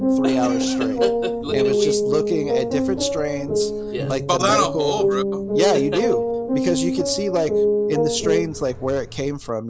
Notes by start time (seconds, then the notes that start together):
0.00 C4
0.96 A#3
1.48 G#3
2.48 A#3
2.70 C4
2.97 C#4
3.48 G#3
3.98 C#3
4.48 C#4
4.97 G3
5.47 G#3
5.98 A#3
6.48 C4
6.96 C#4
7.47 G#3
7.94 A#3
8.22 G#3